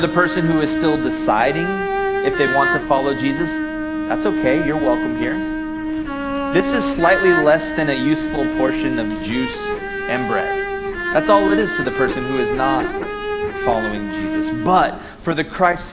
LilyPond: \new Staff \with { instrumentName = "cello" } { \time 4/4 \tempo 4 = 129 dis'2. g'4~ | g'4 f'4 dis'2~ | dis'1~ | dis'4 cis'2 f'4 |
dis'1 | ais'8 gis'8 g'2~ g'8 f'8 | dis'4 f'8 g'8 gis'4 dis'8 f'16 g'16 | gis'4 g'8 f'8 dis'2 | }